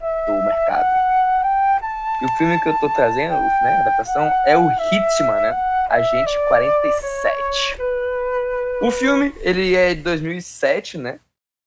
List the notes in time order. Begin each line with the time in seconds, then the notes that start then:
0.00 E5
0.69 F#5
1.42 G5
1.81 A5
3.29 G5
4.05 F#5
4.78 E5
5.51 F#5
5.89 E5
6.26 D5
7.01 C#5
7.77 B4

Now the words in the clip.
do mercado. E o filme que eu tô trazendo, né, a adaptação, é o Hitman, né? Agente 47. O filme, ele é de 2007, né?